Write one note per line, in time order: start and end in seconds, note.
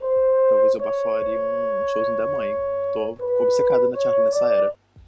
0.00 0.78 C5
0.78 3.15 C#5
3.19 3.93 B4
3.93 4.32 C#5
4.32 4.72 D5